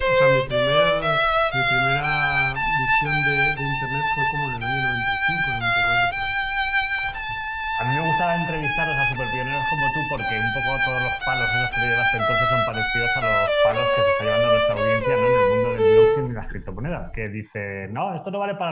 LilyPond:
\new Staff \with { instrumentName = "violin" } { \time 4/4 \tempo 4 = 118 c''4 d''4 e''4 f''4 | g''4 a''4 g''4 a''4~ | a''4 g''2 f''4 | g''2 a''2~ |
a''4 gis''4 a''2 | g''2 fis''4 g''4 | e''4 fis''4 e''8 d''8 cis''4 | d''4 cis''8 b'4. a'4 | }